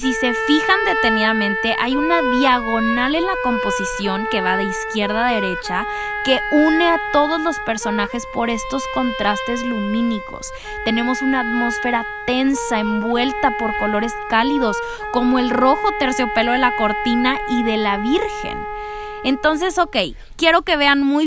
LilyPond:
\new Staff \with { instrumentName = "oboe" } { \time 4/4 \tempo 4 = 96 a'2. b'4 | cis''4 b'4. a'4. | b'4 gis'2.~ | gis'8 ais'8 c''2.~ |
c''4 gis'2. | ais'4 gis'2 ais'4 | gis'1~ | gis'1 | }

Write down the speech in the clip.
si se fijan detenidamente, hay una diagonal en la composición que va de izquierda a derecha que une a todos los personajes por estos contrastes lumínicos. Tenemos una atmósfera tensa, envuelta por colores cálidos, como el rojo terciopelo de la cortina y de la Virgen. Entonces, ok, quiero que vean muy